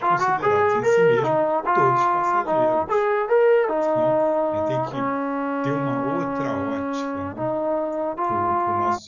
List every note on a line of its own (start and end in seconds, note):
0.01 0.19 F4
0.19 0.40 F#4
0.42 0.83 G#4
0.83 1.23 A#4
1.23 1.63 D#4
1.65 2.46 F4
2.46 2.87 D#4
2.89 3.29 G#4
3.29 3.68 A#4
3.68 4.90 D#4
4.91 7.36 C#4
7.36 8.17 D#4
8.17 8.99 F4